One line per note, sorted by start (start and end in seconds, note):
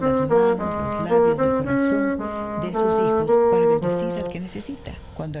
0.00 0.27 C4
0.29 0.56 A#3
0.58 1.08 G#3
1.08 1.35 A#3
1.37 1.64 C4
1.64 2.17 C#4
2.17 2.71 G#3
2.72 3.26 A3
3.26 3.80 A#3
3.80 4.34 F3